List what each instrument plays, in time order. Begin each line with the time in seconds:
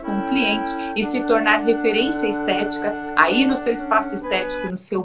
0.00 bassoon C#4, clarinet E4, oboe A4, flute G5
0.97 clarinet D4, bassoon D4, flute F#5
1.96 bassoon D3
3.24 bassoon D4
3.77 bassoon C#4
4.21 bassoon B3, oboe B4, flute G#5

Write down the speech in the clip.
com o cliente e se tornar referência estética aí no seu espaço estético, no seu